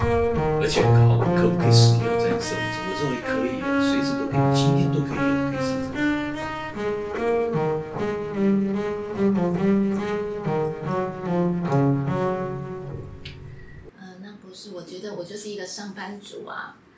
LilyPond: \new Staff \with { instrumentName = "double bass" } { \time 4/4 \tempo 4 = 149 ais4 dis4 ais,4 f4 | ais,4 ais4 dis'2 | c'4 cis'4.~ cis'16 cis4~ cis16~ | cis8. cis'4 c'4 d'4 dis'16~ |
dis'8. gis4 ais4 dis4 gis16~ | gis8. g4 gis4 g8 f8 g16~ | g8. gis4~ gis16 dis4 fis4 | f4 cis4 fis2 | }